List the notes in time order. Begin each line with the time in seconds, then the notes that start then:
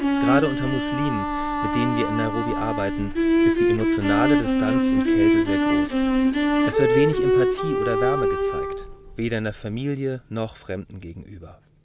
0.00 C#4
0.41 D4
3.15 E4
3.56 F4
3.80 E4
4.02 D4
4.43 C4
5.05 E4
5.45 D4
5.90 C4
6.33 D4
6.72 A4
7.12 F#4
7.56 G4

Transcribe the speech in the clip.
Gerade unter Muslimen, mit denen wir in Nairobi arbeiten, ist die emotionale Distanz und Kälte sehr groß. Es wird wenig Empathie oder Wärme gezeigt, weder in der Familie noch Fremden gegenüber.